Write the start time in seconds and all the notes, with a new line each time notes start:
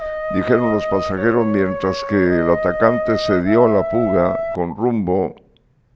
0.00 D#5
1.15 C#5
2.27 D#5
3.43 E5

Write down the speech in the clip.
dijeron los pasajeros mientras que el atacante se dio a la fuga con rumbo